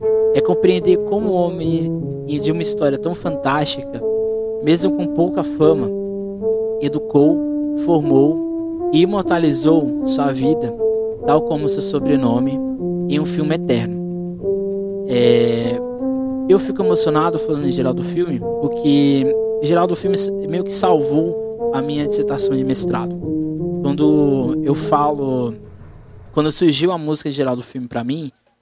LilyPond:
\new Staff \with { instrumentName = "tuba" } { \time 4/4 \tempo 4 = 75 a4 gis8 fis8 e8 cis8 gis4 | cis'4 a4 d'4 g4 | a4 d'4 e'4 f'8 e'8 | d'8 c'8 ais8 a8 ais8 g8 c'4 |
f2 g4 a8 b8 | c'4 a4 f4 ais4 | a4 g4 a4 ais8 gis8 | g8 f8 dis8 f8 g8 dis8 gis4 | }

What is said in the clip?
É compreender como o homem de uma história tão fantástica, mesmo com pouca fama, educou, formou e imortalizou sua vida, tal como seu sobrenome, em um filme eterno. É... Eu fico emocionado falando em geral do filme, porque em geral, do filme meio que salvou a minha dissertação de mestrado. Quando eu falo. Quando surgiu a música de geral do filme para mim,